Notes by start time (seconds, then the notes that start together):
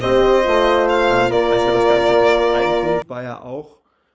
0.00 C4 G4 C5 D#5
0.43 A3 F4
0.88 F5
1.29 A#3 A#4 D5